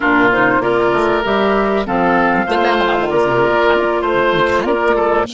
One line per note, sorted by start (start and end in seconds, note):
0.00 0.59 A#2
0.00 0.29 D4
0.00 0.62 F4
0.00 0.31 A#4
0.32 0.61 D#4
0.32 0.62 C5
0.59 0.90 A#3
0.59 1.23 F4
0.59 1.86 A#4
0.59 1.24 D5
0.92 1.23 A3
1.23 1.87 G3
1.23 1.85 G4
1.23 1.86 E5
1.85 2.46 F3
1.85 2.46 C4
1.85 2.46 A4
1.85 3.08 F5
2.46 3.08 A3
2.46 5.25 F4
2.46 3.08 C5
3.08 4.01 A#3
3.08 4.01 A#4
3.08 4.01 D5
4.01 4.63 A3
4.01 4.63 C5
4.64 5.26 A#3
4.64 4.95 A#4
4.64 5.26 D5
4.95 5.26 A4